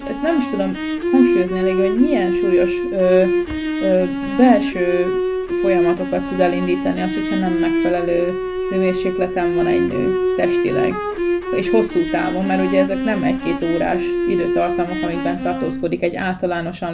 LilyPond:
\new Staff \with { instrumentName = "viola" } { \time 4/4 \tempo 4 = 121 cis'4. dis'8 f'4 fis'4 | f'2 fis'8 f'8 dis'4 | cis'4. fis'4. f'4 | cis'2 dis'4 e'4 |
fis'2. f'4 | fis'4 f'8 fis'8 gis'8 f'8 fis'8 f'8 | dis'4 cis'4 c'4 cis'8 dis'8 | f'2 dis'8 cis'8 c'4 | }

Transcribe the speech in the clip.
ezt nem is tudom hangsúlyozni elég, hogy milyen súlyos ö, ö, belső folyamatokat tud elindítani az, hogyha nem megfelelő hőmérsékleten van egy nő testileg. És hosszú távon, mert ugye ezek nem egy-két órás időtartamok, amikben tartózkodik egy általánosan